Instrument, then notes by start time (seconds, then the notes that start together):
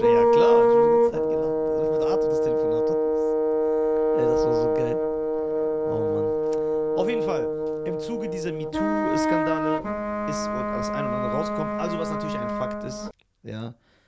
bassoon
0.00 A#3
1.12 D#3
8.72 D#4
9.83 G#3